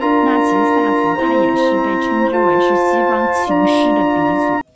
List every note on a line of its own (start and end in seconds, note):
0.00 1.15 D4
0.00 1.16 F4
0.00 1.15 A#4
0.00 2.31 A#5
1.15 2.31 C4
1.15 2.31 E4
1.15 3.45 C5
2.31 3.46 F4
2.31 4.61 F4
2.31 3.47 A5
3.46 4.61 D4
3.46 4.61 D5
3.46 4.61 A#5